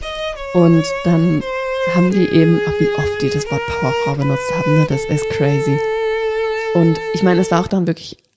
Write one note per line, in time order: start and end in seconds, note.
0.02 0.35 D#5
0.35 1.40 C#5
1.40 2.10 C5
2.10 3.45 G#4
3.45 4.14 A#4
4.20 4.88 B4
4.88 7.67 A4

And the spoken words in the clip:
Und dann haben die eben, auch wie oft die das Wort Powerfrau benutzt haben, ne, das ist crazy. Und ich meine, es war auch dann wirklich